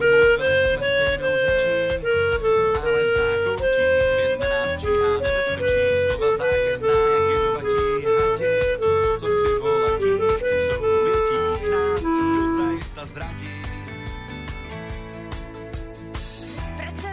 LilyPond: \new Staff \with { instrumentName = "clarinet" } { \time 4/4 \tempo 4 = 150 ais'4 c''4 cis''4 c''4~ | c''4 ais'4 a'4 ais'4~ | ais'4 c''2 cis''4 | gis'4 cis''4 b'4. a'8 |
b'4 a'2 gis'4 | a'4 b'4 a'4 gis'4 | a'4 g'8 a'8 b'4 a'4~ | a'4 gis'4 e'2 | }